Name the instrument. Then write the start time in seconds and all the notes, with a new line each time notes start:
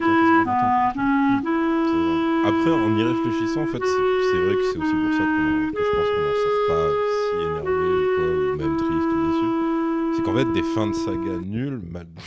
clarinet
0.00 E4
0.45 B3
0.94 C#4
1.42 E4
3.78 F#4
4.76 D#4
5.72 G#4
7.62 F#4
8.58 E4